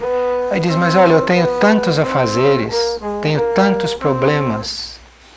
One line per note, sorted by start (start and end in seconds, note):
0.00 0.67 B3
0.67 1.33 C4
1.33 1.99 B3
2.01 2.68 C4
2.69 3.00 A#3
3.00 3.33 G#3
3.35 3.98 A#3
3.98 4.65 C4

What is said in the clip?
Aí diz: Mas olha, eu tenho tantos afazeres, tenho tantos problemas,